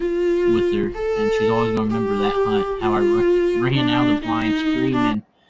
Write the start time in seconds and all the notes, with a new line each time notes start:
0.00 F4
0.94 A4
1.90 G4
2.80 F4
3.74 D4
4.21 D#4
4.92 D4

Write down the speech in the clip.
with her, and she's always gonna remember that hunt. How I ran out of the blind, screaming